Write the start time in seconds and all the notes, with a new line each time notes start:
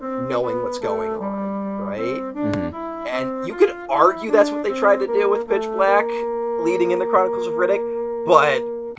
0.00 C4
0.42 B3
0.80 A3
1.19 G3
1.96 C4
2.33 D4
2.71 E4
3.11 C4
3.50 F4
3.90 E4
4.27 D4
4.68 C4
5.06 A#3
5.47 A3
5.85 A#3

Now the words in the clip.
knowing what's going on, right? hmm And you could argue that's what they tried to do with Pitch Black leading into The Chronicles of Riddick, but